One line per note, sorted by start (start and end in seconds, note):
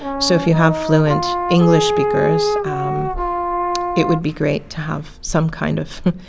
0.00 0.51 C#4
0.51 1.03 D#4
1.08 1.59 F4
1.59 2.64 G#4
2.64 3.17 F#4
3.17 4.22 F4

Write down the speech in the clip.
So if you have fluent English speakers, um, it would be great to have some kind of